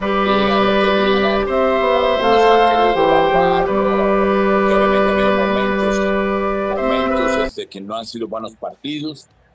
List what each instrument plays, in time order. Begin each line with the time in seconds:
0.00 bassoon G3, clarinet G4, oboe B4, flute D5
1.46 bassoon C4, oboe C5, flute E5
1.80 bassoon B3
2.20 bassoon A3, clarinet A4, flute F5
2.92 bassoon E3, clarinet G4, flute G5
3.31 bassoon F3
3.66 bassoon G3, oboe B4, flute D5
6.75 bassoon C4, oboe C5, flute E5
7.09 oboe B4